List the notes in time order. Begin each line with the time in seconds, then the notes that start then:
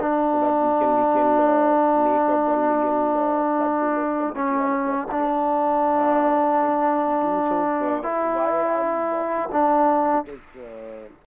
0.00 D4
4.34 C#4
5.11 D4
8.03 E4
9.52 D4